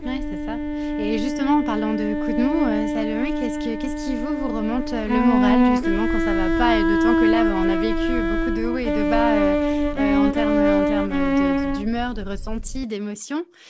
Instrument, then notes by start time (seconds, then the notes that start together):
viola
0.00 D4
5.07 B3
5.83 E4
8.84 D4
9.95 C#4
10.34 D4
11.09 C#4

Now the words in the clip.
Oui, c'est ça. Et justement, en parlant de coups de mou, euh, Salomé, qu'est-ce, que, qu'est-ce qui vous, vous remonte euh, le moral, justement, quand ça va pas? Et d'autant que là, ben, on a vécu beaucoup de hauts et de bas euh, en termes, en de, d'humeur, de ressenti, d'émotion.